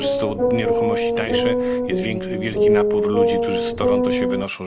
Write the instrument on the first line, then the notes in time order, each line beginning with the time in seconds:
tuba
0.00 C#4
0.38 B3
0.63 A#3
1.29 B3
1.89 F#3
2.54 G#3
3.13 A#3
3.81 B3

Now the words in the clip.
że są nieruchomości tańsze. Jest wielki napór ludzi, którzy z Toronto się wynoszą,